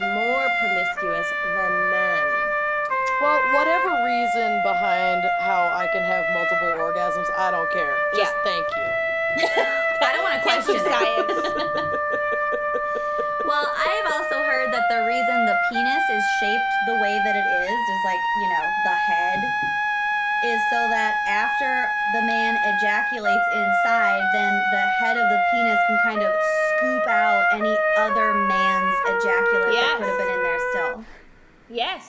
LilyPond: \new Staff \with { instrumentName = "trumpet" } { \time 4/4 \tempo 4 = 62 f''4 d''2 c''4 | f''2 e''4 d''4~ | d''4 e''2 d''4~ | d''2~ d''16 dis''4 f''8.~ |
f''16 g''2 ais''4 gis''8.~ | gis''1 | f''4 fis''4 f''4 dis''4 | f''8 dis''8 cis''4 ais'4 b'4 | }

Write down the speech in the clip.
more promiscuous than men. Well, whatever reason behind how I can have multiple orgasms, I don't care. Just Yeah. thank you. I don't want to question science. Well, I have also heard that the reason the penis is shaped the way that it is is like, you know, the head is so that after the man ejaculates inside, then the head of the penis can kind of scoop out any other man's ejaculate that could have been in there still. Yes.